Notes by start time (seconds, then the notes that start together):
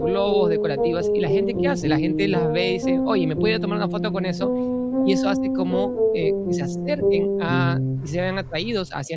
0.00 A#3
0.25 G#3
0.76 A#3
0.98 G#3
1.27 G3
1.55 F3
1.82 D#3
2.32 A#3
2.81 C4
3.36 F3
4.39 B3
4.91 C4
5.70 B3
5.95 A3
6.20 G3
6.45 F3
7.00 G3
7.48 C3